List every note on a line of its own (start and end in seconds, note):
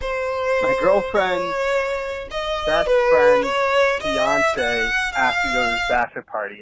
0.01 1.14 C5
1.14 2.28 C#5
2.31 2.86 D#5
2.86 3.42 B4
3.42 3.99 C#5
4.00 4.27 D#5
4.27 4.55 E5
4.57 5.12 F#5
5.12 5.98 F5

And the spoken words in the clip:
My girlfriend's best friend's fiance asked me to go to his bachelor party.